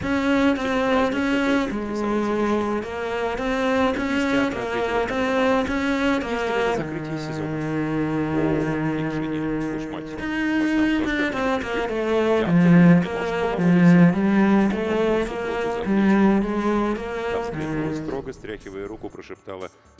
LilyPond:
\new Staff \with { instrumentName = "cello" } { \time 4/4 \tempo 4 = 106 cis'4 c'4 cis'4 gis4~ | gis4 ais4 c'4 cis'4 | ais4 c'4 cis'4 ais4 | dis1~ |
dis2 dis'4. d'8 | c'8 ais8 a4 f4 ais4 | f4 g4 a4 ais4 | g4 gis4 ais4 dis4 | }